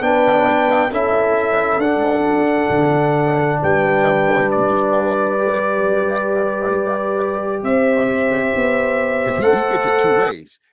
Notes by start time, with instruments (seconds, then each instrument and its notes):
0.00 tuba B3, trombone D4, horn B4, trumpet G5
0.90 tuba C#4, trombone E4, horn A4, trumpet E5
1.78 tuba D4, trombone D4, trumpet F#5
2.69 tuba D3
3.61 tuba G3, horn B4, trumpet G5
4.51 trumpet D5
5.38 trombone G4
7.62 tuba C4, horn C5, trumpet E5
8.55 tuba B3
9.41 tuba A3, trombone A4, trumpet F#5